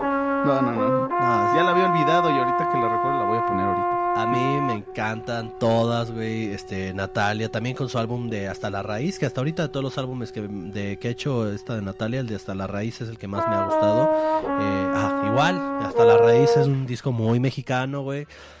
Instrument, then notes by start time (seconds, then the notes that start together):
trombone
0.00 C#4
0.75 C4
1.09 F4
4.80 F#4
13.35 E4
13.68 D#4
14.45 C#4
15.93 A#3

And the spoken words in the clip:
No, no, es- Ya la había olvidado y ahorita que la recuerdo la voy a poner ahorita. A mí me encantan todas, güey. Este, Natalia, también con su álbum de Hasta la Raíz, que hasta ahorita de todos los álbumes que, de, que ha hecho esta de Natalia, el de Hasta la Raíz es el que más me ha gustado. Eh, ah, igual, Hasta la Raíz es un disco muy mexicano, güey.